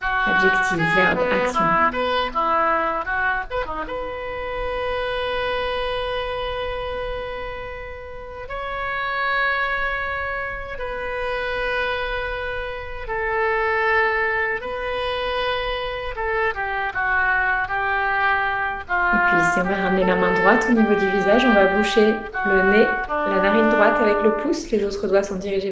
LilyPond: \new Staff \with { instrumentName = "oboe" } { \time 4/4 \tempo 4 = 78 fis'4 gis'8 b8 e'8 b'8 e'4 | fis'8 b'16 dis'16 b'2.~ | b'2. cis''4~ | cis''2 b'2~ |
b'4 a'2 b'4~ | b'4 a'8 g'8 fis'4 g'4~ | g'8 f'4 g'8 a'4 g'4~ | g'4 fis'4 d'2 | }